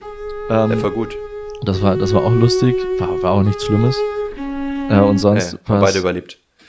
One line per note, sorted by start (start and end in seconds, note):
0.01 1.73 G#4
1.73 3.45 F#4
3.45 4.32 G#4
4.36 5.23 C#4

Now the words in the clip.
Ähm, Ja, voll gut. das war, das war auch lustig, war, war auch nichts Schlimmes. Äh, und sonst Ja, war haben beide überlebt.